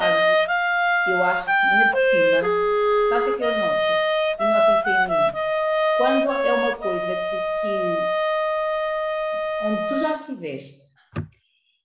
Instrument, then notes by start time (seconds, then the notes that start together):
clarinet
0.00 D#5
0.47 F5
1.46 G5
1.93 C5
2.41 G#4
3.39 D#5
4.37 E5
4.83 F#5
5.07 E5
5.32 D#5
6.26 C#5
6.80 D#5